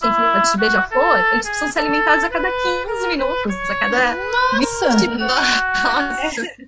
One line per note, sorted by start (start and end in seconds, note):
0.01 0.57 E4
0.57 0.86 F#4
0.90 1.43 A4
1.43 1.72 G#4
1.76 2.31 A4
2.31 2.87 B4
2.87 3.16 A#4
3.18 3.47 B4
3.48 4.02 C#5
4.02 4.60 B4
4.60 5.18 A#4
5.18 6.32 F#4